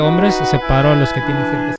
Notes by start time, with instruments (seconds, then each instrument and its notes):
0.00 bassoon D#4, clarinet F#4, oboe B4, flute F#5
0.60 clarinet E4, bassoon E4, flute G#5
1.19 bassoon E3, clarinet D4